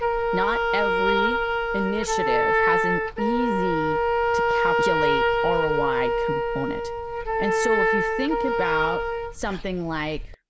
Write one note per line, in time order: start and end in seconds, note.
0.00 2.06 A#4
2.06 3.10 A4
3.16 7.25 A#4
7.25 8.29 A4
8.29 9.32 A#4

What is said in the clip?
not every initiative has an easy to calculate ROI component. And so if you think about something like